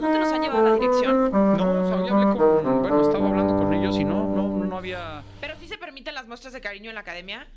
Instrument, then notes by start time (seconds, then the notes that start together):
bassoon
0.00 D#4
0.51 A3
0.78 B3
1.04 C4
1.32 G3
1.58 F#3
2.08 G3
2.37 D#3
2.62 C3
2.87 D3
3.17 G2